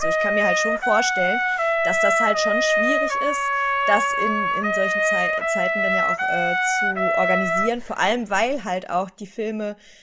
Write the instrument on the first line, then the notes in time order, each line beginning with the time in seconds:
trumpet
0.00 D#5
0.81 F#5
1.58 E5
2.34 D#5
3.09 C#5
4.63 D#5
5.40 E5
6.18 F#5
6.95 E5